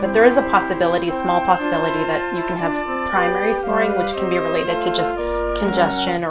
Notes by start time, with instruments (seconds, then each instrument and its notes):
0.00 bassoon C3, clarinet E4, oboe G4, flute C5
1.05 bassoon C4, oboe C5, flute G5
1.57 bassoon D4, clarinet F4, flute A5
1.84 bassoon E4
2.08 bassoon F4
2.33 bassoon E4
2.57 bassoon D4, oboe D5
2.86 bassoon C4
3.11 bassoon B3, clarinet G4, flute G5
3.62 bassoon G3, oboe C5, flute F5
3.87 oboe B4
4.11 bassoon C4, oboe C5, flute D#5
4.61 bassoon A3, clarinet F4, flute F5
5.16 bassoon A#3, oboe A#4, flute D5
5.65 bassoon F#3, clarinet C#4, flute F#5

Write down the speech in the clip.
But there is a possibility, a small possibility, that you can have primary snoring, which can be related to just congestion mm-hmm.